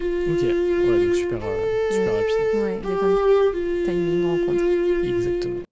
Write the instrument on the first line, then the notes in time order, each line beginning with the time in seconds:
viola
0.00 F4
1.40 A4
2.83 G4
3.53 F4